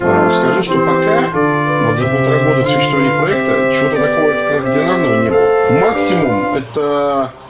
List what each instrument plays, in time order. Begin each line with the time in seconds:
0.00 tuba F3, trombone A3, horn C4, trumpet F4
0.66 tuba E3, trombone C4, horn G4, trumpet C5
1.31 tuba D3, trombone F4, horn A4, trumpet D5
1.65 horn B4
1.96 trombone G4, horn C5, trumpet E5
2.02 tuba C3
2.62 tuba D3, trombone F4, trumpet F5
2.92 horn B4
3.28 tuba C4, trombone G4, horn C5, trumpet E5
3.94 tuba B3, trumpet D5, horn D5
4.60 tuba C4, horn C5, trumpet E5
5.29 tuba A3, trombone A4, trumpet F5
5.92 tuba D4, trombone G4, horn B4
6.27 trombone F4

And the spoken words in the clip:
скажу, что пока вот за полтора года существования проекта чего-то такого экстраординарного не было. Максимум это